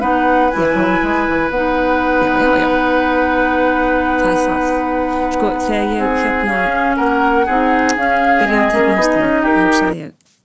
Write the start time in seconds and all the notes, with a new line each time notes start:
0.00 B3 D#4 B4 F#5
0.50 E3 E4 G#5
0.74 F#3
1.03 G#3
1.28 E3
1.49 B3 D#4 F#5
5.97 C4 G#4
6.46 C#4 F5
6.96 A#3 A#4 F#5
7.45 C4 D#4 G#4
7.96 C#4 F5
8.45 G#3 C4 D#5
8.72 A#3 C#4
8.95 B3 D#4
9.18 C#4
9.41 D#4 G4 A#4